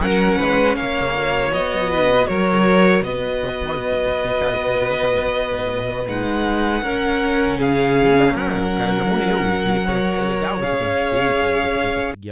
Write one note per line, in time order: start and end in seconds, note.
0.00 0.37 F#3
0.00 1.13 C#4
0.00 0.38 A#4
0.00 0.75 F#5
0.38 0.77 G#3
0.38 0.76 B4
0.75 1.51 A#3
0.75 1.90 C#5
0.75 1.51 F5
1.13 6.07 F#4
1.51 2.27 B3
1.51 2.26 D#5
1.90 2.28 B4
2.26 3.02 F#3
2.26 3.04 A#4
2.26 3.02 C#5
3.02 6.06 B3
3.02 6.83 B4
3.02 6.07 D#5
6.07 6.82 G#3
6.07 6.83 D#4
6.07 7.60 F#5
6.82 7.58 C#4
6.82 9.89 C#4
6.82 7.58 A#4
7.58 8.34 C#3
7.58 8.34 G#4
7.58 8.36 F5
8.34 10.62 F#3
8.34 9.85 A#4
8.34 10.62 F#5
9.85 10.63 A#4
9.85 12.13 C#5
10.62 12.15 C#4
10.62 12.15 G#4
10.62 12.13 F5